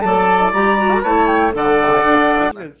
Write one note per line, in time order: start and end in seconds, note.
0.00 0.52 F#3
0.00 0.53 A4
0.00 1.02 D5
0.00 0.50 A5
0.52 1.02 G3
0.52 0.77 G4
0.52 1.03 A#5
0.77 1.02 F#4
1.02 1.54 A3
1.02 1.52 E4
1.02 1.52 C#5
1.02 1.27 A5
1.27 1.52 G5
1.52 2.03 D3
1.52 2.51 A4
1.52 2.51 D5
1.52 2.51 F#5
2.03 2.51 D4